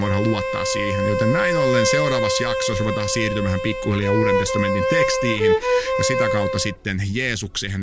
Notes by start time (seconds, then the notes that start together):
0.00 C5
4.01 B4
4.46 C5
5.38 A4
5.61 B4
5.83 C5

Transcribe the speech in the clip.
voidaan luottaa siihen. Joten näin ollen seuraavassa jaksossa ruvetaan siirtymään pikkuhiljaa Uuden testamentin tekstiin ja sitä kautta sitten Jeesukseen